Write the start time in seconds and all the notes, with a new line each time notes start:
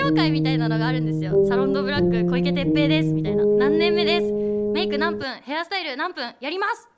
0.00 D#3
1.30 G3
1.96 F3
2.61 D#3
3.25 G#3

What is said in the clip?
介みたいなのがあるんですよ。サロンドブラック小池徹平ですみたいな。何年目です。メイク何分ヘアスタイル何分やります。